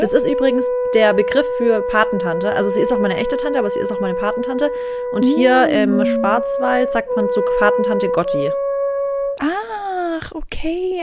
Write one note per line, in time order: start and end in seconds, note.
0.00 5.88 B4
5.89 7.06 C#5
7.06 8.21 B4
8.21 9.37 C#5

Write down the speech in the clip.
Das ist übrigens der Begriff für Patentante. Also sie ist auch meine echte Tante, aber sie ist auch meine Patentante. Und hier Mm. im Schwarzwald sagt man zu Patentante Gotti. Ach, okay.